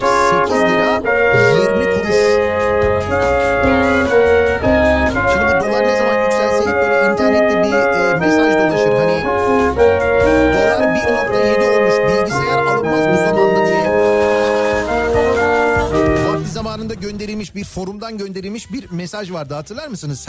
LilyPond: <<
  \new Staff \with { instrumentName = "trumpet" } { \time 4/4 \tempo 4 = 117 cis''4 dis''4 f''4 dis''4~ | dis''2 f''2 | fis''4 gis''4 f''4 dis''4~ | dis''4 f''4 dis''4 f''4 |
g''4 gis''2 g''8 f''8 | g''4 gis''4 dis''2 | f''4 g''4 ais''4 gis''4~ | gis''4 f''8 dis''8 f''4 dis''4 | }
  \new Staff \with { instrumentName = "horn" } { \time 4/4 gis'2 cis''2 | c''2 cis''2~ | cis''4 dis''4 cis''4 c''4~ | c''4 cis''4 dis''4 cis''8 c''8 |
ais'4 c''4 gis'4 cis''4~ | cis''8 dis''4 cis''8 c''2 | ais'2. c''4~ | c''4 ais'2. | }
  \new Staff \with { instrumentName = "trombone" } { \time 4/4 f'4 dis'4 ais'2 | gis'1 | ais'4 dis'4 f'8 fis'8 gis'4~ | gis'1 |
dis'2 f'4 ais'4~ | ais'4 dis'4 gis'2 | f'4 dis'2.~ | dis'4. d'16 c'16 d'4 g'4 | }
  \new Staff \with { instrumentName = "tuba" } { \time 4/4 cis'4 c'4 ais8 gis8 fis4 | gis2 cis'4 c'4 | ais4 c'4 cis'4 gis4~ | gis4 cis'4 c'4 cis'4 |
dis'4 gis4 cis'8 c'8 ais4 | dis'8 cis'8 c'8 ais8 gis2 | cis4 dis8 f8 g4 gis4~ | gis4 ais2 dis4 | }
>>